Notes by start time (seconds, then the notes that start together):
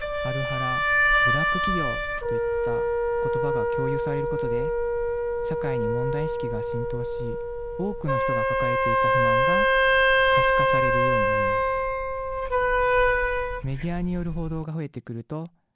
0.00 D5
2.21 A#4
8.06 C5
12.49 B4